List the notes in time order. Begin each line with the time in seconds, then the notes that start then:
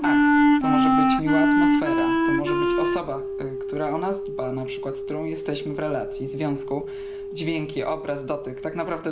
0.00 D4
0.60 C4
1.24 D4
1.82 E4
2.43 F4
3.02 G4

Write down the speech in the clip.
akt. To może być miła atmosfera, to może być osoba, y, która o nas dba, na przykład z którą jesteśmy w relacji, związku, dźwięki, obraz, dotyk. Tak naprawdę